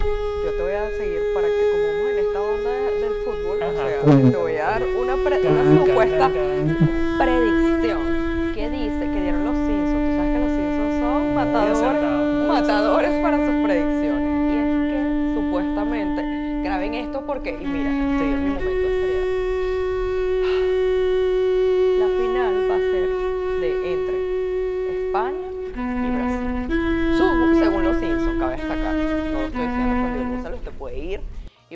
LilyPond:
\new Staff \with { instrumentName = "viola" } { \time 4/4 \tempo 4 = 63 gis'1~ | gis'4 fis'2 e'4~ | e'4 d'2.~ | d'1~ |
d'2~ d'8 cis'4 fis'8~ | fis'1~ | fis'2. b4 | e'2 dis'4 b4 | }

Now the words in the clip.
Yo te voy a seguir para que, como vamos en esta onda de- del fútbol, Ajá, o sea, te voy a dar una, pre- una Can, can, supuesta can, can. predicción. ¿Qué dice? Que dieron los Simpsons. Tú sabes que los Simpsons son Muy matadores, matadores para sus predicciones. Y es que supuestamente, graben esto porque, y mira, estoy en mi momento de seriedad. La final va a ser de entre España y Brasil. Su- según los Simpsons, cabe destacar. No lo estoy diciendo Fran Divel González, usted puede ir y